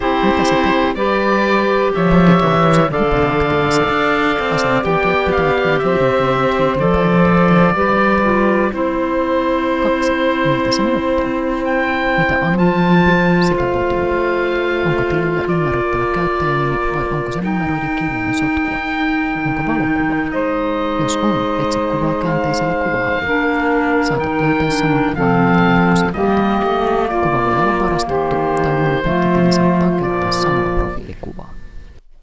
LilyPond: <<
  \new Staff \with { instrumentName = "oboe" } { \time 4/4 \tempo 4 = 62 c''4 d''4 e''4 f''4~ | f''4 g''8 f''8 e''4 d''4~ | d''4 c''2. | g''4 a''4 f''2 |
d''2 g''2~ | g''4 dis''2 f''4~ | f''4 g''4 f''4 dis''4 | d''4 c''2 d''4 | }
  \new Staff \with { instrumentName = "saxophone" } { \time 4/4 g'4 b'4 cis''4 d''4~ | d''2 c''2 | b'4 c''2.~ | c''1 |
ais'1~ | ais'4 c''2. | ais'2 a'4 g'4 | f'4 g'4 f'2 | }
  \new Staff \with { instrumentName = "clarinet" } { \time 4/4 e'4 g'2 a'4~ | a'4 g'2 a'4 | g'8 f'8 e'2.~ | e'4 f'2.~ |
f'2 dis'2~ | dis'1 | d'4 dis'8 d'8 c'4 ais4~ | ais2 a4 f4 | }
  \new Staff \with { instrumentName = "cello" } { \time 4/4 c'4 g4 f8 e8 d4 | d'8 c'8 b4 c'4 f4 | g4 c'2.~ | c'4 f4 a2 |
ais2 dis'2 | dis4 gis2. | ais4 dis4 f4 g8 a8 | ais4 dis4 f4 ais,4 | }
>>